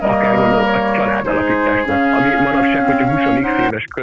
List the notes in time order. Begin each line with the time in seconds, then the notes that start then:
0.00 G3 A#3 A#4 D#5
0.65 C#5
1.23 G#3 D#4 G#4 C5
1.84 C#3 C#4 F5
2.48 C#4
2.78 C4
3.07 C#4 C#5
3.41 D#4 C5 F#5